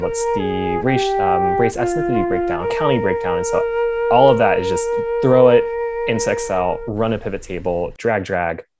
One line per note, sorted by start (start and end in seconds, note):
0.00 0.39 A#4
0.39 0.82 G#4
0.84 1.71 G4
1.75 2.60 F4
2.60 6.95 A#4